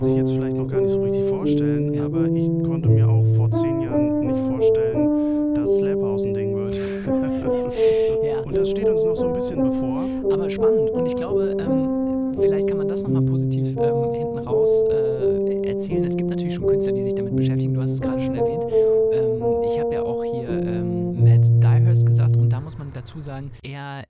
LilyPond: \new Staff \with { instrumentName = "tuba" } { \time 4/4 \tempo 4 = 85 c4 g4 d4 e4 | a,4 e'8 d'8 c'8 a8 d'4 | g2 c'8 b8 a4 | g8 a8 b8 c'4 g8 a8 b8 |
g8 c'4 g4 c4 ais8~ | ais8 a4 g4 f4 g8~ | g8 c4 c'8 ais8 a4 ais8~ | ais4 f4 ais,2 | }